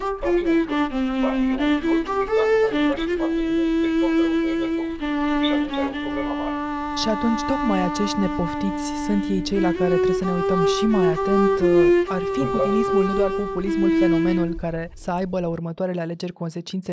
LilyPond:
\new Staff \with { instrumentName = "viola" } { \time 4/4 \tempo 4 = 132 g'8 f'8 e'8 d'8 c'4. d'8 | e'8 g'8 a'4 d'8 e'16 f'16 e'4~ | e'2. d'4~ | d'8 cis'8 d'2.~ |
d'1~ | d'4 e'8 fis'4 g'4. | fis'8 g'4 f'4 g'4.~ | g'2 e'2 | }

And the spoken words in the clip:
va fi umplut. Va fi umplut, exact cum s-a întâmplat și cu pandemie, de tot felul de nepoftiți. Și atunci ai o problemă mare. Și atunci tocmai acești nepoftiți sunt ei cei la care trebuie să ne uităm și mai atent. Uh, ar fi putinismul, nu doar populismul, fenomenul care să aibă la următoarele alegeri consecințe